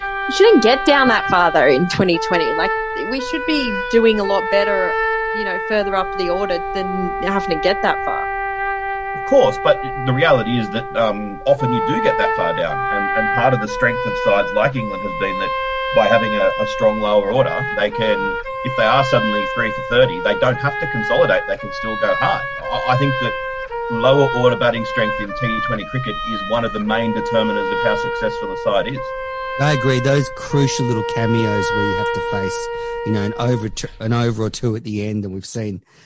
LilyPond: \new Staff \with { instrumentName = "oboe" } { \time 4/4 \tempo 4 = 57 g'2 a'4 b'4 | a'4. g'2~ g'8~ | g'2. a'4 | g'4 b'4 c''2~ |
c''8 gis'8 ais'8 c''4. ais'8 gis'8~ | gis'8 cis''4 c''4 ais'4 c''8 | d''8 dis''4 ais'2 c''8~ | c''4 ais'2. | }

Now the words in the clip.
You shouldn't get down that far though in 2020. Like we should be doing a lot better you know, further up the order than having to get that far. Of course, but the reality is that um, often you do get that far down, and and part of the strength of sides like England has been that by having a, a strong lower order, they can, if they are suddenly three for thirty, they don't have to consolidate; they can still go hard. I, I think that lower order batting strength in T20 cricket is one of the main determiners of how successful a side is. I agree. Those crucial little cameos where you have to face, you know, an over an over or two at the end, and we've seen